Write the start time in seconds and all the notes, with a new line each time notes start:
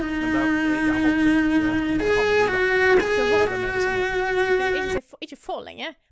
0.00 D#4
1.99 G#4
2.48 F#4
3.00 G#4
3.47 F#4